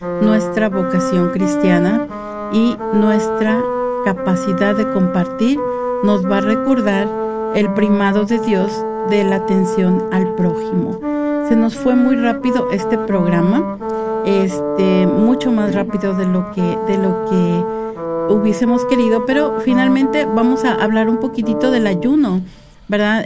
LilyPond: \new Staff \with { instrumentName = "bassoon" } { \time 4/4 \tempo 4 = 87 f4 c'4 d'4 gis4 | a4 b4 c'2 | b4 c'4 a4 g4 | a1 |
d'4 cis'4 b8 a8 g4 | a4 d2 gis4 | a2 e4 b4 | a8 g8 a2 d4 | }